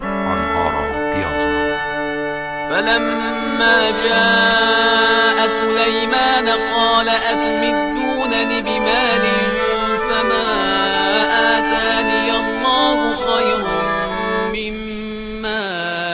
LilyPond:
<<
  \new Staff \with { instrumentName = "oboe" } { \time 4/4 \tempo 4 = 132 e''2 fis''2~ | fis''2~ fis''8 e''8 fis''4~ | fis''4 e''2.~ | e''1 |
fis''4. g''8 a''4 g''4~ | g''4 e''4 d''4 e''4 | fis''4. g''8 a''4. g''8 | fis''4 e''4 d''4 cis''4 | }
  \new Staff \with { instrumentName = "oboe" } { \time 4/4 a'1~ | a'1 | b'2 a'2~ | a'1~ |
a'2. d''4~ | d''4. c''8 b'4 a'4~ | a'1~ | a'4 b'4 a'8 gis'8 a'4 | }
  \new Staff \with { instrumentName = "trombone" } { \time 4/4 cis'2 d'2~ | d'1~ | d'2 cis'2~ | cis'1 |
d'2 e'4 d'4 | b'4. a'4 g'8 f'8 e'8 | d'2 e'2 | d'4 b4 e'2 | }
  \new Staff \with { instrumentName = "bassoon" } { \time 4/4 g4 a4 d2~ | d2 d'4. cis'8 | b8 a8 g4 a2~ | a1 |
d'2 cis'4 b4 | g4 a4 b4 cis'4 | d'2 cis'2 | d'4 gis4 e4 a4 | }
>>